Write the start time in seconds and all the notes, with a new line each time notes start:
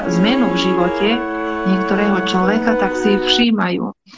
0.00 C#4 E4 G#4 C#5
0.84 A#3
1.08 A3 C#5 F#5
2.40 B3 D#4 B4
2.90 F#4